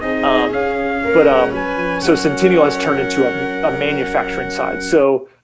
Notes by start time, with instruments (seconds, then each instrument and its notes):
0.00 tuba C4, cello D#4, viola G#4, trumpet D#5
0.49 cello C#4, tuba C#4, trumpet F5
1.03 tuba A#3, viola A#4
1.25 tuba G#3, trumpet F#5
1.51 tuba F#3, viola B4, trumpet G#5
1.76 tuba F3
2.01 tuba F#3, viola A#4, trumpet F#5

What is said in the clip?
Um, but um, so centennial has turned into a, a manufacturing side. So